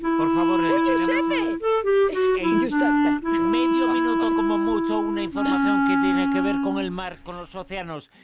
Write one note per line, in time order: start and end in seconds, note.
0.00 1.59 E4
1.60 1.83 A4
1.83 2.10 G4
2.11 2.38 F#4
2.40 2.66 E4
2.67 3.20 D4
3.21 5.31 E4
5.31 6.91 C#4